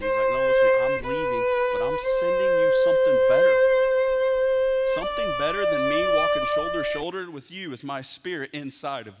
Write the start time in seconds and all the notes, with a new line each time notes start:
0.00 C5
1.03 B4
2.03 C5
5.00 D5